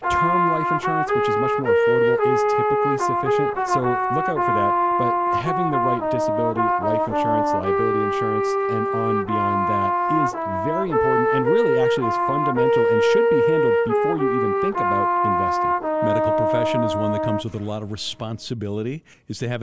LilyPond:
\new Staff \with { instrumentName = "trombone" } { \time 4/4 \tempo 4 = 110 f'4. fis'8 gis'4 ais'4 | gis'4. f'8 gis'8 fis'16 f'16 fis'4 | f'2 fis'8 f'8 dis'4 | f'8 dis'8 d'4 g'2~ |
g'4 f'2 e'4 | a'4 ais'4 f'4 ais'4~ | ais'4. gis'8 g'4 f'4~ | f'4 dis'2. | }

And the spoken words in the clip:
term life insurance, which is much more affordable, is typically sufficient. So look out for that. But having the right disability, life insurance, liability insurance, and on beyond that is very important and really actually is fundamental and should be handled before you even think about investing medical profession is one that comes with a lot of responsibility is to have